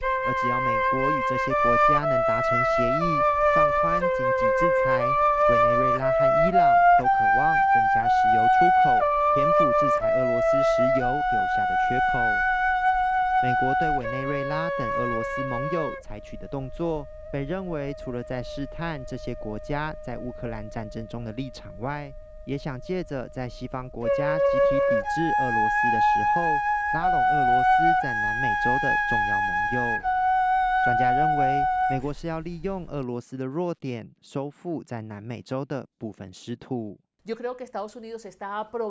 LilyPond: \new Staff \with { instrumentName = "flute" } { \time 4/4 \tempo 4 = 60 c''4. d''8 e''4 d''4 | c''4 d''4 e''8 f''8 g''4 | fis''4 d''4 e''4 fis''4~ | fis''2 cis''2 |
dis''1~ | dis''1 | cis''4 gis''2 fis''4 | gis''2 fis''2 | }